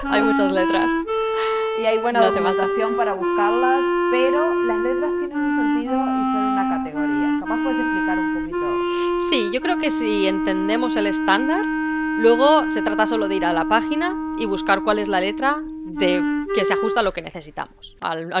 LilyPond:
\new Staff \with { instrumentName = "clarinet" } { \time 4/4 \tempo 4 = 113 cis'4 e'4 a'2 | g'2 f'2~ | f'2 d'4 c'4~ | c'4 d'4 dis'2 |
f'2 dis'2~ | dis'1~ | dis'1~ | dis'2 d'4 g'4 | }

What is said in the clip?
hay muchas letras. Y hay buena documentación para buscarlas, pero las letras tienen un sentido y son una categoría. Capaz puedes explicar un poquito. Sí, yo creo que si entendemos el estándar, luego se trata solo de ir a la página y buscar cuál es la letra de que se ajusta a lo que necesitamos, a